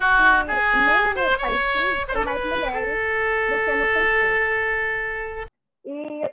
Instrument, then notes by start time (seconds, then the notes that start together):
oboe
0.00 F#4
0.47 G#4
1.15 C5
1.38 C#5
2.08 C5
2.14 A4
2.25 B4
2.73 A4